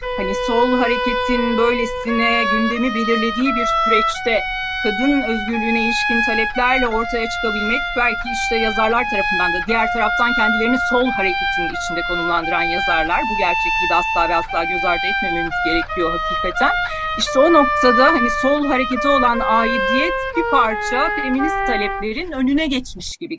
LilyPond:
\new Staff \with { instrumentName = "oboe" } { \time 4/4 \tempo 4 = 87 b'2. cis''4 | dis''4 e''4 fis''2 | gis''4. fis''8 f''2 | g''4 gis''4 f''2 |
g''4 f''4 g''4 a''4~ | a''4 g''4. f''8 dis''4 | f''8 dis''8 d''2 dis''8 d''8 | c''4. ais'8 gis'4 g'4 | }